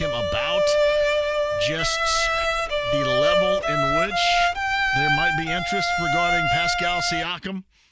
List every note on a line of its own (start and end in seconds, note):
0.00 1.77 D5
1.77 2.68 E5
2.69 3.60 D5
3.62 4.07 E5
4.10 4.55 F5
4.55 5.45 G5
5.45 7.25 F5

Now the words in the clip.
him about just the level in which there might be interest regarding Pascal Siakam.